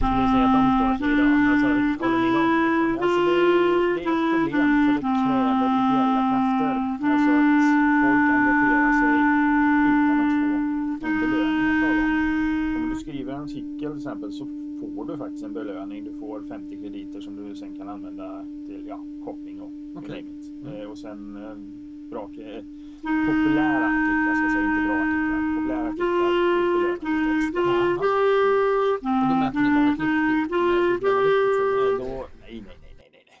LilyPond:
\new Staff \with { instrumentName = "clarinet" } { \time 4/4 \tempo 4 = 60 c'4 d'4 e'4 f'4 | e'8 d'8 c'2 d'4~ | d'2. dis'4~ | dis'4 d'2.~ |
d'1~ | d'2. dis'4~ | dis'2 f'4 dis'8 f'8 | g'4 c'8 d'8 dis'8 f'8 g'4 | }